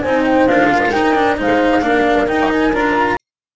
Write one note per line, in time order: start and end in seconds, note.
0.00 0.47 C4
0.00 0.49 D#4
0.00 0.69 C5
0.00 0.23 G#5
0.24 0.47 G5
0.47 0.92 D4
0.47 0.93 F4
0.47 0.91 F5
0.72 1.38 A#4
0.91 1.14 D#4
0.91 1.40 D#4
0.91 1.36 G5
1.14 1.37 D4
1.37 1.81 G#3
1.37 1.82 D#4
1.37 1.83 C5
1.37 2.28 F5
1.81 2.27 A#3
1.81 2.27 D4
1.81 3.17 A#4
2.27 2.72 D#4
2.27 2.73 D#4
2.27 2.50 G5
2.52 2.74 G#5
2.72 3.17 D4
2.72 3.17 F4
2.72 3.17 A#5